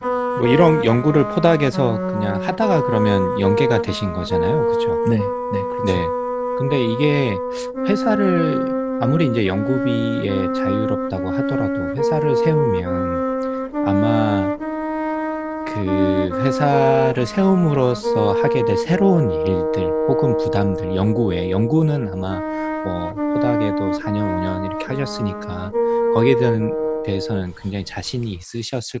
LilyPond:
\new Staff \with { instrumentName = "bassoon" } { \time 4/4 \tempo 4 = 70 b8 ais8 gis4 fis4 b4 | ais8 gis8 ais4 b2~ | b4 c'2 cis'4 | c'4 cis'4 ais4 c'4 |
d'4 dis'4. d'8 c'8 ais8 | gis4 ais4 dis2~ | dis2 dis'4 d'4 | dis'4 gis4 ais4 dis4 | }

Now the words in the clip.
뭐 이런 연구를 포닥에서 그냥 하다가 그러면 연계가 되신 거잖아요. 그죠? 네, 네, 그렇죠. 네. 근데 이게 회사를 아무리 이제 연구비에 자유롭다고 하더라도 회사를 세우면 아마 그 회사를 세움으로써 하게 될 새로운 일들 혹은 부담들, 연구 외에 연구는 아마 뭐 포닥에도 4년, 5년 이렇게 하셨으니까 거기에 대한 대해서는 굉장히 자신이 있으셨을